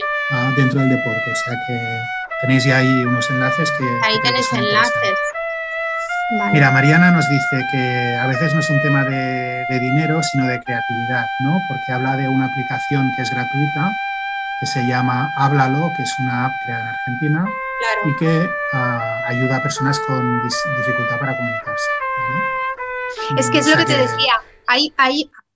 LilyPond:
\new Staff \with { instrumentName = "trumpet" } { \time 4/4 \tempo 4 = 79 d''4 e''4 fis''4 e''4 | d''4 c''4 d''4 e''4 | f''2 g''4 dis''4 | f''2 g''2~ |
g''1~ | g''2. c''4 | d''4 e''4 a'4 d''4 | e''8 d''8 c''4 b'8 a'4. | }